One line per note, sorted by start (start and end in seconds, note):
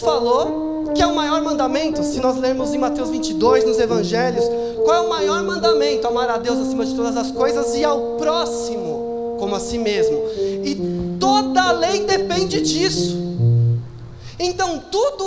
0.02 0.44 A#3
0.44 0.85 D#4
0.85 1.69 D4
1.69 1.91 D#4
1.92 2.14 D4
2.15 2.58 C4
2.58 3.00 D4
3.00 3.43 D#4
3.45 3.88 A3
3.89 4.32 F3
4.33 4.75 A#3
4.75 5.17 A3
5.17 5.60 G3
5.61 6.04 A3
6.04 6.47 A#3
6.47 7.33 C4
7.35 9.94 A#3
9.94 10.35 A3
10.35 10.77 G3
10.77 11.20 F3
11.20 11.63 C4
11.65 11.85 A#3
11.85 12.07 G#3
12.09 12.30 G3
12.32 12.49 F3
12.49 12.92 D#3
12.94 13.36 F3
13.36 13.79 A#2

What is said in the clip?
falou que é o maior mandamento, se nós lermos em Mateus 22, nos evangelhos, qual é o maior mandamento? Amar a Deus acima de todas as coisas e ao próximo como a si mesmo. E toda a lei depende disso. Então, tudo